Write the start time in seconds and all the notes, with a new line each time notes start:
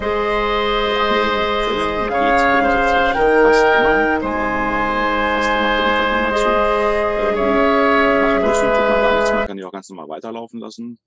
0.00 G#3 G#4 C5 D#5
2.09 C#3 C#5 F5
2.63 C5
3.13 D#3 D#4 A#4 G5
4.21 G#3 C5 G#5
6.30 G#4 D#5
7.34 C#4 C#5 E5
8.41 G#3 B4